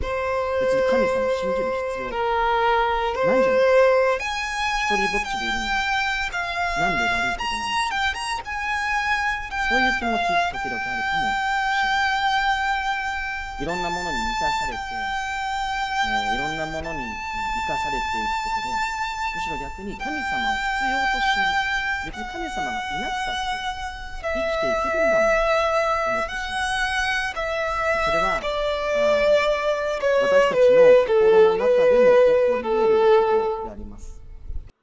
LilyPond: \new Staff \with { instrumentName = "violin" } { \time 4/4 \tempo 4 = 57 c''2 ais'4 c''4 | gis''4 g''4 f''4 ais''8 g''16 ais''16 | gis''4 g''8 f''8 g''2~ | g''4 a''4 g''2 |
a''2. g''4~ | g''4 fis''2 e''4~ | e''4 fis''4 e''4 d''4~ | d''8 cis''8 b'8 a'8 b'4 a'4 | }